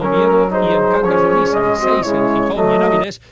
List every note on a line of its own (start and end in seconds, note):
0.00 1.02 F#3
0.00 0.50 C#4
0.00 0.51 A#4
0.50 1.01 D#4
0.50 1.78 G#4
0.50 1.03 C5
1.02 1.51 F3
1.02 1.79 C#4
1.02 1.53 C#5
1.51 2.02 G#3
1.51 2.02 D#5
1.78 2.05 C4
1.78 2.00 F#4
2.00 2.55 C#3
2.00 2.54 G#3
2.00 2.51 E4
2.00 2.53 C#5
2.54 3.04 F#3
2.54 3.04 A3
2.54 3.04 F#4
2.54 3.04 D#5